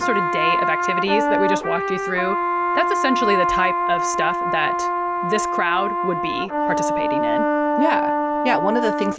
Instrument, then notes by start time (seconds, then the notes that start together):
trombone
0.00 F4
1.07 D4
1.63 G4
2.15 F4
6.48 D4